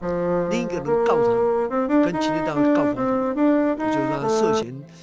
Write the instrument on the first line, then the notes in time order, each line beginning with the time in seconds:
bassoon
0.01 F3
0.85 A#3
1.69 C4
1.88 D4
2.12 D#4
2.53 D4
2.95 C4
3.35 D4
3.77 D#4
4.21 A3